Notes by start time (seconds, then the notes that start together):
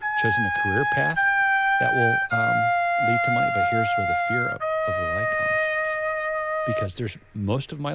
0.00 G#5
1.15 G5
2.29 F5
4.60 D#5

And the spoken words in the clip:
chosen a career path that will um, lead to money. But here's where the fear of, of the lie comes, because there's most of my